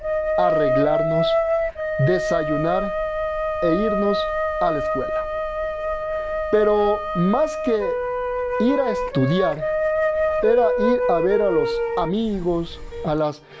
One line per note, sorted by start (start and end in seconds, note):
0.00 0.83 D#5
0.83 1.70 E5
1.75 7.79 D#5
7.79 9.09 B4
9.11 9.54 C#5
9.57 10.42 D#5
10.42 11.28 B4
11.28 12.15 A#4